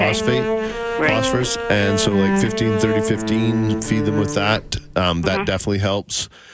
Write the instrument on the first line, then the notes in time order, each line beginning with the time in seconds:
cello
0.00 A3
0.70 A#3
1.03 C4
1.43 A#3
1.79 A3
2.11 G3
2.46 A3
3.13 A2
3.83 D3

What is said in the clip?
phosphate, Right. phosphorus. And so, like 15, 30, 15, feed them with that. Um, that Mhm. definitely helps.